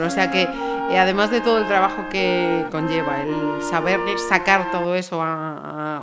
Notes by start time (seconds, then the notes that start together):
0.00 C#4 G#4 F5
0.29 C4
0.53 A#3 A#4 G5
1.09 G#3 D#4 C5 G#5
2.15 A#3 D4 A#4 G5
2.72 C4 D#4 C5 A5
3.24 D4 F4 A#4 A#5
3.78 A#3 D5
4.33 F4 C5 A5
4.59 E4